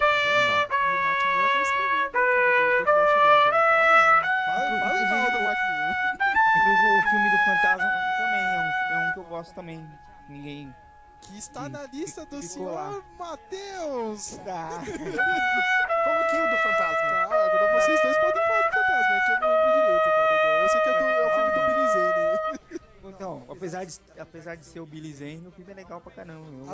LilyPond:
\new Staff \with { instrumentName = "trumpet" } { \time 4/4 \tempo 4 = 85 d''4 cis''2 b'4 | d''4 e''4 fis''2~ | fis''8. g''16 a''4 gis''4 fis''4~ | fis''4 gis''2.~ |
gis''1~ | gis''4. fis''4 e''4.~ | e''8 dis''4. e''8 fis''4 dis''8~ | dis''1 | }